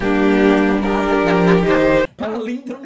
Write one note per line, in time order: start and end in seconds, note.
0.00 1.22 G3
0.00 0.82 A#3
0.00 0.84 D4
0.00 0.79 G4
0.81 1.62 D4
0.81 2.05 G4
0.81 1.64 A#4
1.24 1.65 F3
1.62 2.05 D#3
1.62 2.03 D#4
1.62 2.05 C5